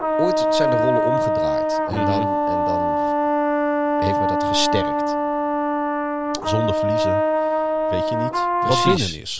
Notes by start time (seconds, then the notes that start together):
0.00 D#4
1.94 D4
6.43 D#4
8.32 F4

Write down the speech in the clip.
ooit zijn de rollen omgedraaid. En, mm -hmm. dan, en dan heeft me dat gesterkt. Zonder verliezen weet je niet precies, wat winnen is.